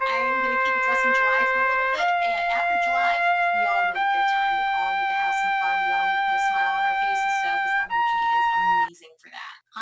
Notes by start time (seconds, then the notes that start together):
0.00 C5
1.98 F5
3.94 G5
7.89 A#5